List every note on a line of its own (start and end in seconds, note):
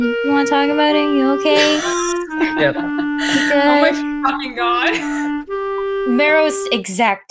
0.00 0.88 A#4
0.88 1.79 G4
1.81 2.26 F4
2.26 2.71 D#4
2.71 4.53 D4
4.56 4.78 F4
4.78 4.98 E4
4.98 5.43 D4
5.47 6.83 G4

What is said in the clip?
You, you want to talk about it? You okay? Yeah. You Oh my fucking god! Meryl's exact